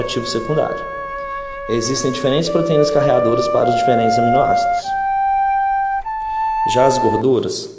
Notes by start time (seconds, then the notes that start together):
0.00 C#5
2.44 D5
3.61 F5
4.83 G5
6.03 A5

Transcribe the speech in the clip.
ativo secundário. Existem diferentes proteínas carreadoras para os diferentes aminoácidos. Já as gorduras,